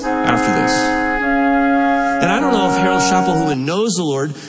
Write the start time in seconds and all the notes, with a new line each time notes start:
0.00 C4 D#4 G#4 F#5
1.18 C#4 F5
2.38 F#3 A#4 F#5